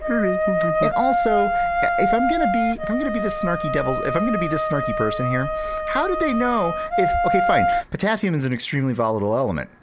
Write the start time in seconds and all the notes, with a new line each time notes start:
0.00 D#5
0.90 F5
2.77 D#5
6.89 F5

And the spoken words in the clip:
and also, if I'm gonna be if I'm gonna be this snarky devil's if I'm gonna be this snarky person here, how did they know if okay fine potassium is an extremely volatile element?